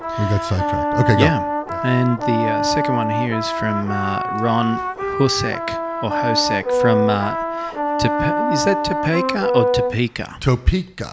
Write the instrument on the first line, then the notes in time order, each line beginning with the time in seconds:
trombone
0.00 E4
0.56 D4
1.68 E4
2.19 D4
3.31 E4
3.86 F#4
4.98 G4
5.52 E4
6.07 D4
6.63 B3
7.18 E4
7.74 D4
9.11 C4
9.39 B3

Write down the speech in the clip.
We got sidetracked. Okay, go. Yeah. And the uh, second one here is from uh, Ron Hosek or Hosek from uh, Top- is that Topeka or Topeka? Topeka.